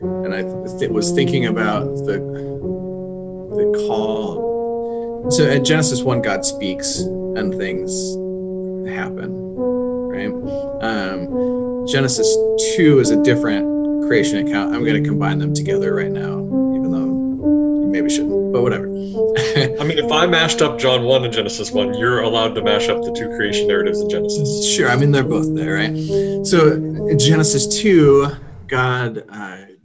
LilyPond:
\new Staff \with { instrumentName = "tuba" } { \time 4/4 \tempo 4 = 69 fis4 f4 cis4 fis4 | gis4 ais4 b4 cis'4 | fis2. b4 | cis'4 b4 a4 d'4~ |
d'4 d4 g4 c'4 | d'4 g4 a4 ais4~ | ais4 b4 ais4 gis4~ | gis4 dis4 g8 dis8 gis4 | }